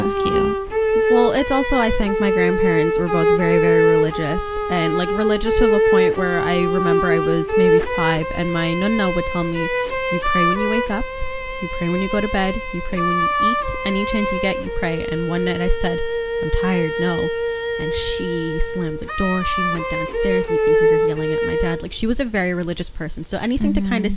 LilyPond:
\new Staff \with { instrumentName = "viola" } { \time 4/4 \tempo 4 = 88 g'4 a'4 b'4 a'4~ | a'8 gis'8 a'4 gis'2 | a'4 g'2 a'8 b'8 | c''2 b'8 c''8 d''8 b'8 |
c''2. d''4 | c''4. ais'2~ ais'8~ | ais'1 | dis''8 d''8 c''8 ais'8 a'4 ais'4 | }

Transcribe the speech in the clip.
that's cute. Well, it's also I think my grandparents were both very very religious and like religious to the point where I remember I was maybe 5 and my nonna would tell me you pray when you wake up, you pray when you go to bed, you pray when you eat, any chance you get you pray. And one night I said, "I'm tired, no." And she slammed the door. She went downstairs, and you can hear her yelling at my dad. Like she was a very religious person, so anything to kind of Mhm.